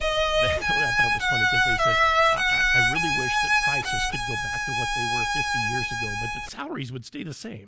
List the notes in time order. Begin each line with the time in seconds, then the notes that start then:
0.00 D#5
0.61 G#5
1.19 F#5
1.78 E5
2.36 F#5
2.94 G#5
3.84 F#5
4.12 G#5